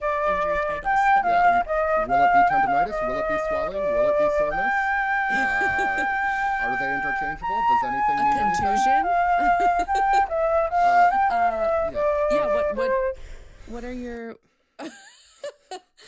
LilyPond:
\new Staff \with { instrumentName = "flute" } { \time 4/4 \tempo 4 = 146 d''2 g''4 f''4 | dis''4 f''4 g''8 f''8 dis''4~ | dis''4 d''2 g''4~ | g''1~ |
g''2 ais''4 gis''4~ | gis''4 g''4 f''2 | g''4 e''4 f''4 g''8 f''8 | e''4 d''2 c''4 | }